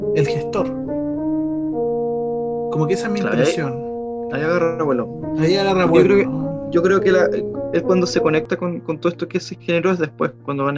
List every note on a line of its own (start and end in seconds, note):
0.00 0.25 G#3
0.25 0.55 A#3
0.57 0.86 C4
0.87 1.16 D4
1.16 1.72 D#4
1.72 5.22 A#3
5.22 5.48 D#4
5.48 5.77 C#4
5.83 6.41 C4
6.41 6.96 C#4
6.96 7.53 G#3
7.53 7.82 C#4
7.83 8.12 B3
8.15 8.44 A#3